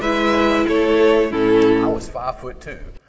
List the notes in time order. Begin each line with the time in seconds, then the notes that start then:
0.00 G#3 E4 B4 E5
0.67 A3 A4 C#5
1.30 A2 C#4 E4 A4